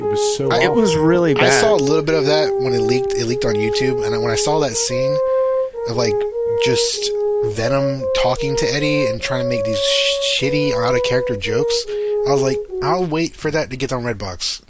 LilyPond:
\new Staff \with { instrumentName = "horn" } { \time 4/4 \tempo 4 = 147 gis'4 ais'2 gis'4~ | gis'4 g'2. | gis'2.~ gis'8 ais'8 | c''2 ais'8 gis'4 ais'8~ |
ais'4 gis'4. cis''4 c''8~ | c''8 ais'4 c''4 cis''4.~ | cis''4. b'2~ b'8 | ais'4 gis'2 fis'4 | }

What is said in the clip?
It was so. It awful. was really bad. I saw a little bit of that when it leaked. It leaked on YouTube, and when I saw that scene of like just Venom talking to Eddie and trying to make these sh- shitty, out of character jokes, I was like, I'll wait for that to get on Redbox.